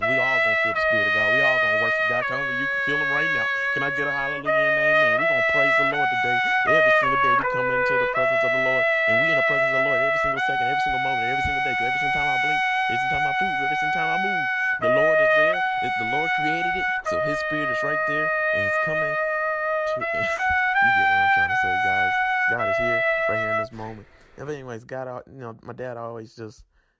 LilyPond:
\new Staff \with { instrumentName = "trumpet" } { \time 4/4 \tempo 4 = 81 e''4 dis''2 cis''4~ | cis''2 dis''4 e''4 | fis''4 dis''8 cis''8 b'4 e''4~ | e''2 fis''2~ |
fis''1 | dis''4 fis''2 dis''4~ | dis''2. e''8 fis''8 | g''4 fis''4. e''4. | }